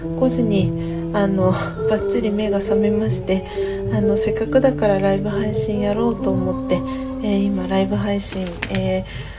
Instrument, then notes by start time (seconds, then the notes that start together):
tuba
0.00 E3
1.75 A3
1.98 G3
2.19 F#3
2.44 G3
2.65 A3
3.09 F#3
3.54 G3
4.00 A3
4.43 D3
5.30 G3
5.52 A3
5.74 B3
5.94 G3
6.19 C4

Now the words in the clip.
5時に あのバッチリ目が覚めましてあのせっかくだからライブ配信やろうと思って、えー、今ライブ配信、えー、